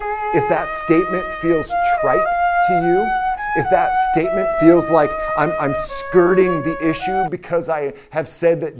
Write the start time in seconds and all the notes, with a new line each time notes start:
0.00 G#4
0.55 D#5
1.69 F5
1.97 D#5
2.25 F5
2.80 F#5
3.36 G#5
3.63 F#5
4.22 E5
4.75 D#5
5.88 C#5
6.99 F#5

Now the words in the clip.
if that statement feels trite to you, if that statement feels like I'm, I'm skirting the issue because I have said that